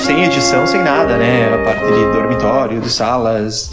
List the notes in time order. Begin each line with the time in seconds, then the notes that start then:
0.00 C#4 F4 F5
0.91 G3 A#4 D#5
1.78 G#3 C4 G#4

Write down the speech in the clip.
sem edição, sem nada, né? A parte de dormitório, de salas,